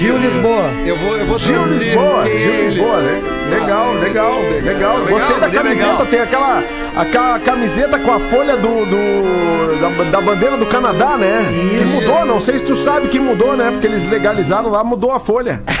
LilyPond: <<
  \new Staff \with { instrumentName = "violin" } { \time 4/4 \tempo 4 = 130 e''2 fis''4 e''4 | d''4 cis''4 d''4 e''4 | d''4 c''4 d''4 e''4 | f''2. fis''4 |
gis''4 f''2 fis''4 | f''4 fis''4 f''4 dis''4 | cis''4 dis''2 cis''4~ | cis''4 dis''4 f''2 | }
  \new Staff \with { instrumentName = "violin" } { \time 4/4 b'4 a'2 gis'4 | a'8 b'8 a'4 g'4. a'8 | b'4 a'4 g'2 | f'4 ais'2. |
gis'2. ais'4 | b'4 ais'4 gis'8 cis''4 c''8 | cis''2 c''4 gis'4~ | gis'1 | }
  \new Staff \with { instrumentName = "viola" } { \time 4/4 e'8 b8 cis'4 d'8 cis'8 b4 | fis'4 e'4 d'4 e'4~ | e'2 d'4 c'4~ | c'4 d'8 dis'8 f'8 d'8 dis'4~ |
dis'4 cis'2. | gis'4 cis'8 dis'8 f'16 fis'16 gis'4 fis'8 | f'4 ais'4 gis'8 fis'8 f'4~ | f'4 c'4 cis'4 c'4 | }
  \new Staff \with { instrumentName = "cello" } { \time 4/4 gis4 a4 d4 e4 | fis8 gis8 a4 b4 c'4 | gis4 a4 b4 c'4 | a4 ais8 c'8 d'8 ais8 dis'4 |
c'4 cis'4 b4 ais4 | gis4 ais8 c'8 cis'4 gis4 | ais8 gis8 fis4 gis4 cis4 | cis'4 gis4 cis2 | }
>>